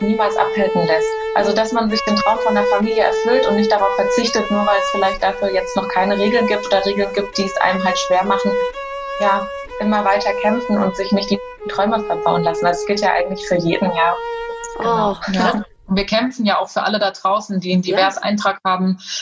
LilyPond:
\new Staff \with { instrumentName = "violin" } { \time 4/4 \tempo 4 = 127 a'1 | cis''4 b'4 a'2 | b'4 cis''2 b'4~ | b'2.~ b'8 cis''8~ |
cis''4. b'4 cis''4.~ | cis''8 b'2.~ b'8~ | b'8 gis'2.~ gis'8~ | gis'4 ais'2. | }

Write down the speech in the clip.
niemals abhalten lässt. Also dass man sich den Traum von der Familie erfüllt und nicht darauf verzichtet, nur weil es vielleicht dafür jetzt noch keine Regeln gibt oder Regeln gibt, die es einem halt schwer machen. Ja, immer weiter kämpfen und sich nicht die Träume verbauen lassen. Das gilt ja eigentlich für jeden, ja. Genau. Oh, ja. Und wir kämpfen ja auch für alle da draußen, die einen divers Eintrag haben